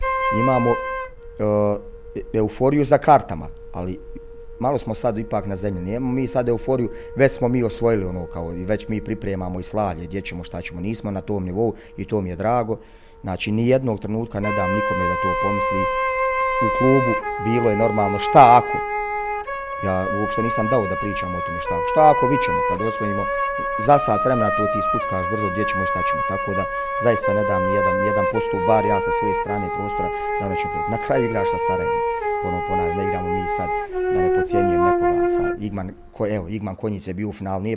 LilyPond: \new Staff \with { instrumentName = "flute" } { \time 4/4 \tempo 4 = 54 c''4 ais'2.~ | ais'1~ | ais'1~ | ais'4 c''2~ c''8 gis'8~ |
gis'4. cis''2 b'8~ | b'8 cis''4 dis''4 cis''4.~ | cis''8 c''4 ais'4 gis'4. | ais'4 gis'4. fis'8 f'4 | }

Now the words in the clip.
imamo e, euforiju za kartama, ali malo smo sad ipak na zemlji. Nijemo mi sad euforiju, već smo mi osvojili ono kao i već mi pripremamo i slavlje, gdje ćemo, šta ćemo. Nismo na tom nivou i to mi je drago. Znači, ni jednog trenutka ne dam nikome da to pomisli. U klubu bilo je normalno šta ako. Ja uopšte nisam dao da pričam o tome šta. Šta ako vi ćemo kad osvojimo za sat vremena to ti skuckaš brzo gdje ćemo i šta ćemo. Tako da zaista ne dam ni jedan, jedan posto bar ja sa svoje strane prostora da ono nećemo prijeti. Na kraju igraš sa Sarajevom. Ponovo ponavljam, ne igramo mi sad da ne pocijenjujem nekoga sa Igman, ko, evo, Igman Konjic je bio u finalu, nije